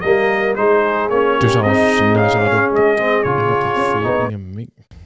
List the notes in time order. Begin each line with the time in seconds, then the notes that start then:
0.00 G3 A#3 A#4 D#5
0.55 G#3 D#4 G#4 C5
1.09 A#3 C#4 C#5
1.38 G4
1.62 C4 D#4 G#4 D#5
2.16 C#4 F5
2.44 C#4
2.71 G#3 D#5
2.98 C4
3.23 C#3 F4 C#5
3.75 C#4
4.03 B3 D#4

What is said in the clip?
тусарусусиннаасаратуарпакка нунеқарфиит ингаммик